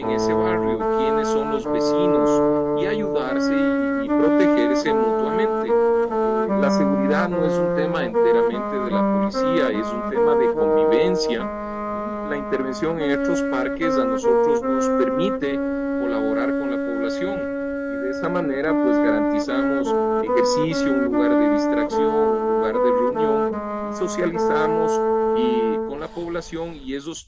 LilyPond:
\new Staff \with { instrumentName = "bassoon" } { \time 4/4 \tempo 4 = 74 a,4 a4 d2 | cis'4 d'4 a4 ais8 a8 | g4 f4 ais8 gis8 g8 c'8 | gis8 ais8 dis4 gis2 |
cis'4 c'8 ais8 c'4 cis'4~ | cis'2. d'4 | cis'8 a8 b8 cis'8 d'4 a4 | b8 a8 gis4 a2 | }